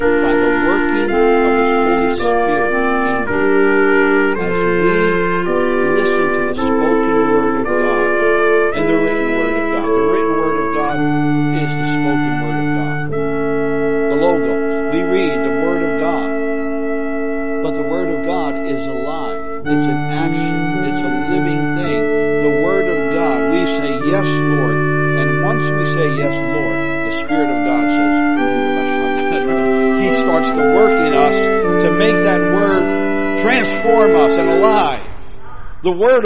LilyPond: <<
  \new Staff \with { instrumentName = "trumpet" } { \time 4/4 \tempo 4 = 55 ais'4 f''4 d''4 ais'4 | c''4 d''4 a'4 d''4 | e''4 cis''4 fis''2 | e''1~ |
e''2 fis''2 | e''2 d''2 | e''4 f''4 g''4 e''4 | f''8 e''8 d''4 e''2 | }
  \new Staff \with { instrumentName = "viola" } { \time 4/4 f'2. g'4 | a'4 g'4 a'4 gis'8 a'8 | b'4 a'2.~ | a'1~ |
a'1~ | a'1~ | a'2 g'2 | a'2 b'4 a'8 g'8 | }
  \new Staff \with { instrumentName = "clarinet" } { \time 4/4 d'4 c'4 ais8 c'8 d'4 | f'2 e'4 f'4 | e'2 d'2 | cis'1~ |
cis'2 d'2~ | d'4 cis'4 fis'2 | e'4 d'2 c'4~ | c'4 d'2 cis'4 | }
  \new Staff \with { instrumentName = "tuba" } { \time 4/4 ais4 a4 ais4 g4 | f4 b4 c'4 b8 a8 | gis4 a4 d2 | a1~ |
a2 d8 e8 fis8 d8 | a2 d2 | cis'4 d'4 b4 c'8 b8 | a8 g8 f4 g4 a4 | }
>>